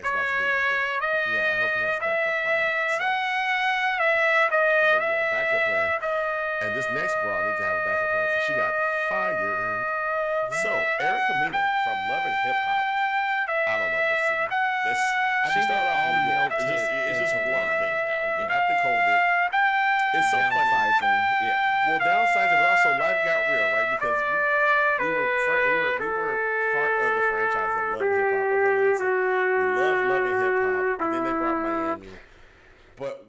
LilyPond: \new Staff \with { instrumentName = "trumpet" } { \time 4/4 \tempo 4 = 60 cis''4 dis''4 e''4 fis''4 | e''8 dis''8 e''4 dis''2~ | dis''2~ dis''8 e''8 fis''8 g''8~ | g''4. e''4 fis''4 g''8~ |
g''8 e''2 f''4 g''8~ | g''8 a''8 g''4 f''4 e''4 | d''4 b'4 a'2 | g'4 fis'2 e'4 | }